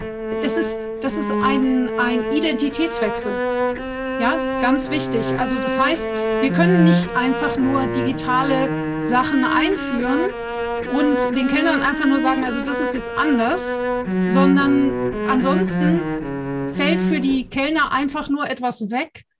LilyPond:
\new Staff \with { instrumentName = "cello" } { \time 4/4 \tempo 4 = 111 a2 gis4 a4~ | a4 ais4 b4 c'4~ | c'4 c4 c'4 a4 | f4 ais4 ais,4 dis4~ |
dis4 dis'4 cis'8 b8 ais4 | b4 cis'4 dis'4 cis'8 b8 | ais4 b4 fis4 b,4 | gis8 fis8 f8 dis8 cis4 fis4 | }